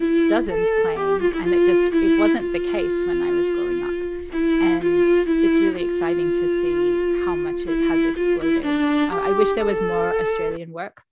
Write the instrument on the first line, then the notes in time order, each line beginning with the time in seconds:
viola
0.00 E4
0.50 A4
0.96 G4
1.20 F4
1.33 E4
1.43 F4
1.92 E4
2.38 F4
4.32 E4
4.81 F4
5.26 E4
5.75 F4
7.66 E4
8.16 F4
8.41 E4
8.63 D4
9.11 G4
9.59 A4